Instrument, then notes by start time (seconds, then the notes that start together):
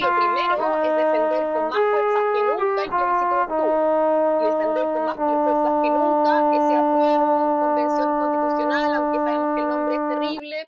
trombone
0.00 F4
0.59 D#4
1.73 G#4
2.58 G4
2.91 F4
3.49 D#4
5.16 D4